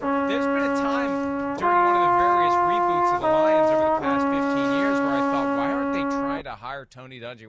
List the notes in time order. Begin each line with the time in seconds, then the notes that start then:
0.02 C#4
1.61 F4
3.21 D#4
4.01 C#4